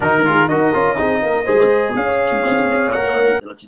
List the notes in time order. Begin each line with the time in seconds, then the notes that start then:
0.00 D#3 D#4 F#4 A#4
0.25 F4 G#4
0.47 D#4 F#4 A#4 D#5
0.73 C#4 F4
0.96 C4 D#4 G#4
1.22 A#3 A#4
1.44 G#3 G#4 C5
1.95 C#4 C#5 F5
2.43 C4
2.91 A#3 A#4 F#5